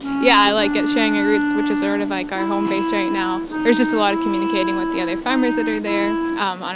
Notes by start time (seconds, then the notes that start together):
0.00 C#4
0.55 D4
2.34 E4
3.47 D#4
4.05 E4
5.23 D#4
5.83 E4